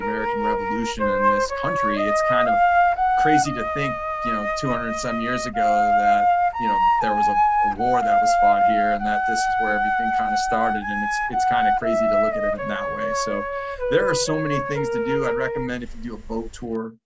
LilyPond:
\new Staff \with { instrumentName = "flute" } { \time 4/4 \tempo 4 = 122 ais'2 c''4 cis''4 | dis''4 f''4 fis''4 dis''4~ | dis''2.~ dis''16 f''8.~ | f''4~ f''16 ais''4 gis''4. fis''16~ |
fis''16 f''2 fis''4.~ fis''16~ | fis''2 gis''4 fis''4 | e''4 dis''8 cis''2~ cis''8 | b'4 cis''4 ais'2 | }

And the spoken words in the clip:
American Revolution in this country. It's kind of crazy to think, you know, 200 some years ago that you know there was a, a, war that was fought here and that this is where everything kind of started and it's it's kind of crazy to look at it in that way. So there are so many things to do. I'd recommend if you do a boat tour